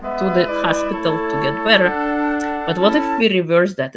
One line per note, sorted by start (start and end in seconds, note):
0.00 0.93 G#3
0.00 0.46 B3
0.00 0.92 B4
0.00 0.47 E5
0.46 1.84 E4
0.46 0.91 D5
0.91 1.82 A3
0.91 3.21 A4
0.91 1.83 C#5
1.82 2.74 D4
1.82 2.78 D4
1.82 2.75 F#5
2.76 3.21 C#4
2.76 3.21 E4
2.76 3.21 A5